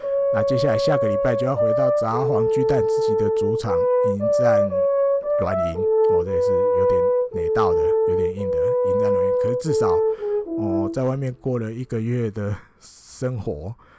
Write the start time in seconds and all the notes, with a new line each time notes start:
0.00 C#5
1.55 D5
2.10 A4
3.65 B4
4.19 D5
4.69 C#5
5.22 D5
5.47 E5
5.75 A4
6.25 B4
7.31 A4
8.36 B4
9.65 A4
10.18 G#4
10.46 E4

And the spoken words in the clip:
那接下来下个礼拜就要回到札幌巨蛋自己的主场迎战软银哦，这也是有点累到的，有点硬的迎战软银。可是至少哦，在外面过了一个月的生活，